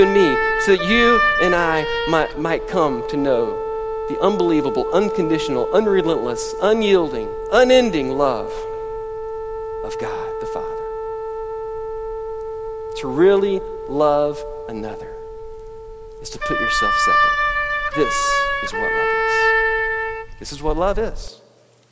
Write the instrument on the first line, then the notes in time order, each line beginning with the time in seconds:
oboe
0.00 A4
0.78 D5
1.58 A#4
2.33 A4
16.41 D5
17.91 C#5
18.72 A4